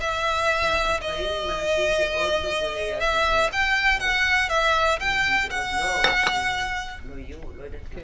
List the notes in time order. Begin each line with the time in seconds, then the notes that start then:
0.00 E5
1.01 D#5
3.00 E5
3.52 G5
3.99 F#5
4.49 E5
4.99 G5
5.50 F#5